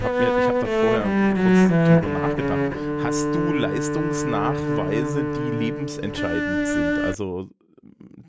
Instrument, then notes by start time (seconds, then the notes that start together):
cello
0.00 B3
0.65 A3
1.04 G3
1.35 F#3
1.69 E3
2.04 D3
2.37 C#3
2.74 D3
6.16 D4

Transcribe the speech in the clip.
habe mir, ich habe da vorher kurz drüber nachgedacht. Hast du Leistungsnachweise, die lebensentscheidend sind? Also,